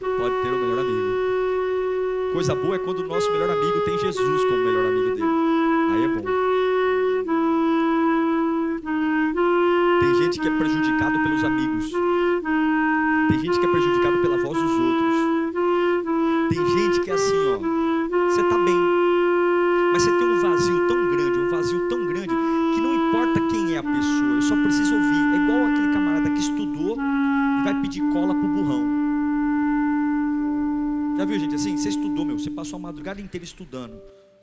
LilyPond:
\new Staff \with { instrumentName = "clarinet" } { \time 4/4 \tempo 4 = 58 fis'2. gis'4 | fis'4 e'4 fis'4 e'4~ | e'8 dis'8 f'4 dis'4. f'8 | dis'4 f'4 e'4 f'8 e'8 |
f'8 g'8 e'8 f'2~ f'8~ | f'4. e'4. d'4~ | d'2 cis'4 d'4~ | d'1 | }